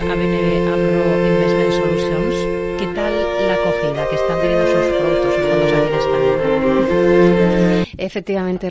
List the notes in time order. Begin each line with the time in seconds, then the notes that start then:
0.00 F3 F4 A4 C5
2.93 A#3 A#4 D5
3.93 G4 C5 D#5
4.40 A3 F4
4.90 A#3 D5
5.41 D3 A#4
5.89 D#3 G4 C5
6.37 C4 A4
6.62 G4
6.88 F3 F4 A4
7.38 D#4